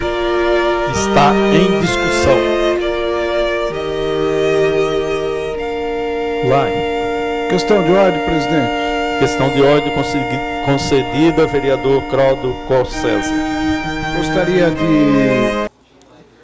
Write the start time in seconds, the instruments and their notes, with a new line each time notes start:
0.00 cello A#3, viola F4, violin A#4 D5
0.92 cello G3, viola G4, violin D#5
1.82 cello A3, viola F4, violin C5 F5
2.30 violin D#5
2.78 cello A#3, violin A#4 D5
3.69 cello D#3, viola G4, violin D#5
5.52 cello A#3, viola D4, violin F5
12.91 viola D#4, cello D#4, violin G5
13.84 cello D#3
14.75 cello G#3, violin C5 D#5